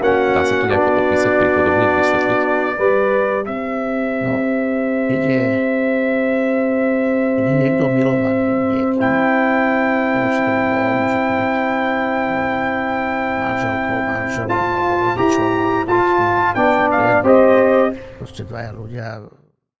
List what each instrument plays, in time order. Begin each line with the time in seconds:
0.00 tuba A#3, trombone C#4, horn F#4, trumpet F#5
0.69 tuba B3, trombone D4, trumpet D5
2.75 tuba G3, trombone G4, horn B4
3.45 tuba C4, horn C5, trumpet E5
8.97 trombone E4, trumpet G5
14.48 tuba F4, trombone F4, trumpet A5
15.16 tuba E4, trombone G4, trumpet A#5
15.87 tuba F4, trombone F4, trumpet A5
16.54 tuba B3, trombone D4, horn D5, trumpet G5
16.91 trumpet F5
17.22 tuba C4, trombone G4, horn C5, trumpet D#5